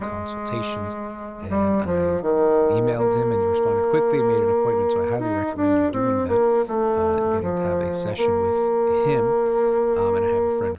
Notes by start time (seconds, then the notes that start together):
0.00 G#3
1.49 G3
1.85 F3
2.22 D#3
2.97 A#3
5.19 D#4
5.56 D4
5.92 C4
6.28 A#3
6.67 A3
7.41 F3
8.16 A#3